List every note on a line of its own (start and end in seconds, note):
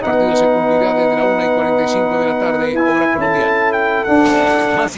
0.00 2.73 B3
0.00 2.70 D#4
0.00 3.18 B4
0.00 2.72 F#5
2.73 3.16 E4
2.73 4.07 E4
2.73 3.17 G#5
3.17 4.03 C#4
3.17 4.88 A4
3.17 3.72 A5
3.72 4.04 G5
4.04 4.88 D4
4.04 4.88 F#5